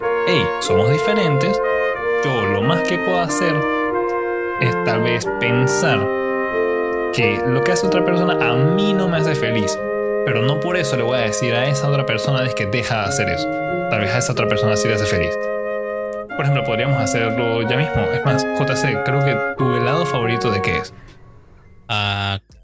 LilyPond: <<
  \new Staff \with { instrumentName = "trumpet" } { \time 4/4 \tempo 4 = 92 cis''4 f''4. dis''8 d''4 | dis''4 d''4 c''2 | ais'4 dis''2 d''4 | dis''1~ |
dis''1 | f''2 dis''2~ | dis''4 f''2 fis''4 | gis''4 f''4 cis''2 | }
  \new Staff \with { instrumentName = "horn" } { \time 4/4 ais'4 c''8 ais'8 c''4 ais'4~ | ais'8 a'8 ais'2 a'4 | g'2 f'2 | g'2 ais'4 c''4~ |
c''1 | cis''2 c''2~ | c''4 cis''2. | dis''4 cis''4 gis'4 ais'4 | }
  \new Staff \with { instrumentName = "trombone" } { \time 4/4 f'1 | dis'4 f'2~ f'8 dis'8 | d'4 c'2 ais4~ | ais2 dis'4 gis'4~ |
gis'1~ | gis'1~ | gis'2. ais'4 | gis'2 f'4 fis'4 | }
  \new Staff \with { instrumentName = "tuba" } { \time 4/4 ais4 a2 ais4 | c'4 d'8 dis'8 f'4 f4 | g4 c'4 a4 ais4 | dis2 g4 gis4~ |
gis1 | cis8 dis8 f8 fis8 gis2~ | gis4 cis'4 c'4 ais4 | c'4 cis'4 cis4 fis4 | }
>>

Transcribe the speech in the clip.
Hey, somos diferentes. Yo lo más que puedo hacer es tal vez pensar que lo que hace otra persona a mí no me hace feliz. Pero no por eso le voy a decir a esa otra persona es que deja de hacer eso. Tal vez a esa otra persona sí le hace feliz. Por ejemplo, podríamos hacerlo ya mismo. Es más, JC, creo que tu helado favorito de qué es. Ah,